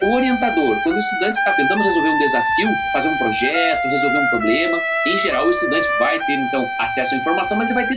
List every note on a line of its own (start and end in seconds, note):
0.00 0.88 G5
0.89 1.34 F#5
1.35 1.76 G5
1.76 2.64 A5
2.64 3.52 G5
3.53 4.40 F5
4.40 5.28 E5
5.31 6.19 D5
6.19 7.93 G5